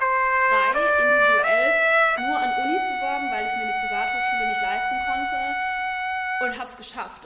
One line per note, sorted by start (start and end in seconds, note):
0.00 0.73 C5
0.74 1.43 D5
1.43 2.17 E5
2.17 6.56 F#5